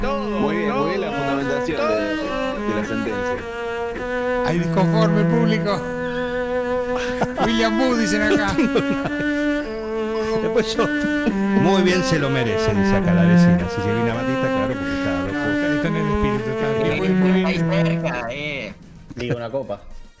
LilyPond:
\new Staff \with { instrumentName = "cello" } { \time 4/4 \tempo 4 = 106 gis2 cis'8 b8 ais8 dis'8 | c'8 gis8 cis'8 b8 ais4 b4 | e2 b2~ | b4 e'4 d'4 cis'4 |
d'4 a2 d'4 | g4 c'8 ais8 a8 g8 f4 | ais4 c'4 cis'4 d'4 | gis4 a4 fis4 e4 | }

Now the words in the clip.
Todo. Muy bien, muy bien la todos, fundamentación de, de la sentencia. Hay disconforme el público. William Booth, dicen acá. Después yo. Muy bien se lo merece, dice acá la vecina. Si Silvina Batista, claro, porque está a dos No, está, está en el espíritu. Está Eh, bien, muy, muy pero bien, está ahí cerca, eh. Liga una copa.